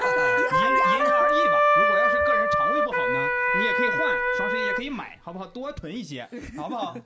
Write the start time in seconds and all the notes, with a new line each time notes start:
0.00 B4
0.51 C5
0.99 D5
2.91 B4